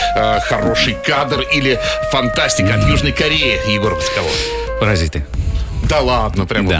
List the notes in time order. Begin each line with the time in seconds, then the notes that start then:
0.00 F5
0.43 D#5
0.88 C#5
1.71 D#5
2.97 C#5
3.40 C5
4.24 A#4
4.66 C5
4.85 C#5